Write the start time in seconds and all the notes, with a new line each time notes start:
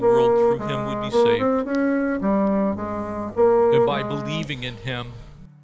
0.00 A#3
0.58 G#3
1.11 A#3
1.37 C4
1.64 C#4
2.21 G3
2.76 G#3
3.35 A#3
3.90 G#3